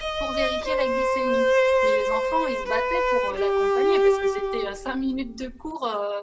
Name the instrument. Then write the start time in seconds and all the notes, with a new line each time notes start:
violin
0.00 D#5
0.64 C5
2.65 B4
3.36 G4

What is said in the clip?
pour vérifier la glycémie. Mais les enfants, ils se battaient pour l'accompagner parce que c'était cinq minutes de cours